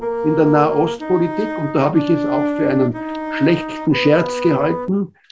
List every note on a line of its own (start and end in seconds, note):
0.00 0.97 A#3
0.99 1.94 D#4
1.94 2.91 D4
2.93 3.90 D#4
3.91 4.88 B3